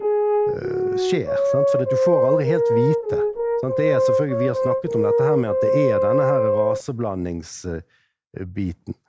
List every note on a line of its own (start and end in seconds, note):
0.00 0.59 G#4
0.62 1.23 F#4
1.24 1.84 C#5
1.84 2.42 C5
2.42 3.03 A#4
3.03 3.33 G#4
3.35 3.66 A#4
3.66 4.27 C5
4.27 4.52 C#5
4.52 4.83 C5
4.84 5.44 A#4
5.44 6.80 C5